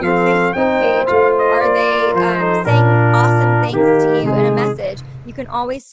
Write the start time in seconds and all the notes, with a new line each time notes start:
0.00 F3 C4 A4 F5
0.53 C4 D#4 C5 G5
0.81 A#3
1.05 A3 F4 F5
1.38 D#5
1.60 A#3 D5
1.87 A#4
2.13 F3 C5
2.38 D#4 A4
2.64 A#2 D4 F4 A#4
3.70 D#3 A#3 D#4 G4
4.22 C3 G#3 G#4